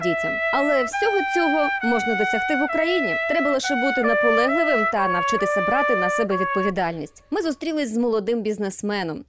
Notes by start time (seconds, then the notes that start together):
0.00 E5
0.92 G5
1.80 F#5
2.68 E5
3.63 F#5
4.03 D5
4.47 E5
4.96 C#5
5.39 D5
6.29 C#5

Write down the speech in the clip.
дітям. Але всього цього можна досягти в Україні. Треба лише бути наполегливим та навчитися брати на себе відповідальність. Ми зустрілись з молодим бізнесменом.